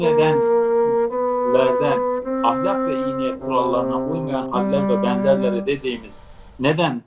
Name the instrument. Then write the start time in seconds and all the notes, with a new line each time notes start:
bassoon
0.00 A#3
1.09 B3
2.23 C4
3.39 C3
4.52 G3